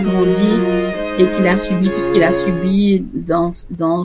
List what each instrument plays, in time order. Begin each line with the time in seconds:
0.00 cello F#3, viola F#4, violin A#4 D#5
0.48 viola F4
0.93 cello G#3, viola D#4, violin C5
1.82 cello C#3, viola F4, violin G#4 C#5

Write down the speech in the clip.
grandi et qu'il a subi tout ce qu'il a subi dans dans